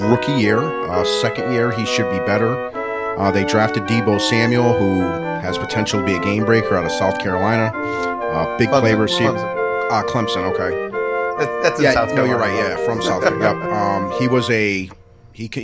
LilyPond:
<<
  \new Staff \with { instrumentName = "trumpet" } { \time 4/4 \tempo 4 = 132 b'4 cis''4 e''2 | dis''2 e''4 fis''4~ | fis''8 g''8 a''4 g''2 | fis''4 e''4 d''4 g''4 |
a''4 f''4 g''2 | a''8 g''8 f''4 d''4. dis''8 | f''4 d''4 dis''4 d''4 | dis''8 d''8 c''2 d''4 | }
  \new Staff \with { instrumentName = "horn" } { \time 4/4 fis'2 b'4 cis''4 | b'2 a'2~ | a'8 b'8 c''8 b'2~ b'8 | a'4 g'8 a'8 b'8 c''8 d''4 |
e''4 a'4 d''4 c''4~ | c''2 ais'2 | c''4 ais'4. a'8 ais'4~ | ais'2 c''4. ais'8 | }
  \new Staff \with { instrumentName = "trombone" } { \time 4/4 dis'4 cis'4 gis'4 fis'4~ | fis'2 e'4 d'4 | fis'2 b4 e'8 d'8 | c'8 d'8 e'8 f'8 g'4 d'4 |
a'8 e'8 f'2 e'4 | f'2. g'4 | f'2 dis'4 f'4 | ais8 f'8 g'4 f'2 | }
  \new Staff \with { instrumentName = "tuba" } { \time 4/4 b4 ais4 gis4 ais4 | b2 cis'4 d'4~ | d'4 dis'4 e'4 e4 | a8 b8 c'4 g8 a8 b4 |
cis'4 d'8 c'8 ais4 c'4 | f4 a4 ais4 a8 g8 | a4 ais4 c'4 ais8 gis8 | g8 f8 e4 f4 ais4 | }
>>